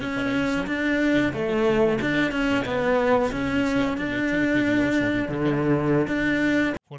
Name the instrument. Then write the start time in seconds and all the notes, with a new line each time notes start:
cello
0.00 C#4
0.67 D4
1.33 A3
2.01 D4
2.31 C#4
2.65 B3
3.31 C#4
3.97 D4
5.28 D3
6.07 D4